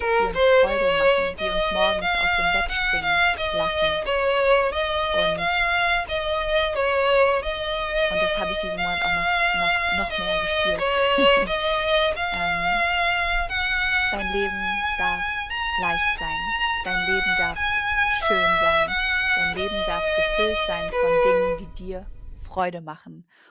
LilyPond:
\new Staff \with { instrumentName = "violin" } { \time 4/4 \tempo 4 = 89 ais'8 c''8 cis''4 dis''4 f''4 | fis''8 f''8 dis''4 cis''4 dis''4 | f''4 dis''4 cis''4 dis''4~ | dis''4 f''2 dis''4 |
cis''4 dis''4 f''2 | fis''4 gis''2 ais''8 gis''8 | ais''4 fis''4 gis''4 e''4 | fis''4 dis''2 b'4 | }